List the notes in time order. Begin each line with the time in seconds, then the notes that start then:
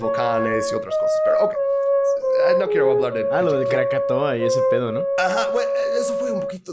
0.00 C#5
0.88 D#5
1.53 C#5
2.20 C5
2.63 G#4
3.08 C#5
4.38 C5
4.83 C#5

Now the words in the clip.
volcanes y otras cosas. Pero, ok. Eh, No quiero hablar de... Ah, lo de Krakatoa y ese pedo, ¿no? Ajá, bueno, eso fue un poquito